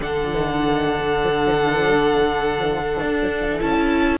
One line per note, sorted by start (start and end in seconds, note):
0.00 3.00 D3
0.00 3.60 D4
0.00 4.17 A4
0.00 3.60 F#5
3.00 3.60 D4
3.60 4.17 C#4
3.60 4.17 E4
3.60 4.17 A5